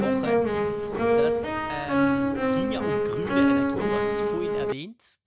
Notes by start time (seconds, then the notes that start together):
0.00 C4
0.24 A#3
0.45 G#3
0.98 A#3
1.43 D#4
1.88 C#4
2.35 C4
2.80 G#3
3.29 C#4
3.80 G#3